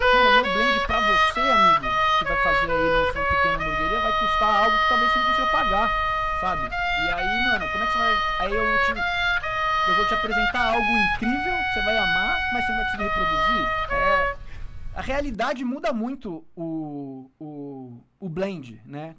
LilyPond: \new Staff \with { instrumentName = "oboe" } { \time 4/4 \tempo 4 = 134 b'4 cis''4 dis''4 e''4 | dis''4 cis''4 b'4 cis''4 | dis''1~ | dis''2. f''4 |
fis''4 dis''2 cis''4 | f''4 dis''2 f''8 fis''8 | gis''4 fis''2.~ | fis''4 dis''2 cis''4 | }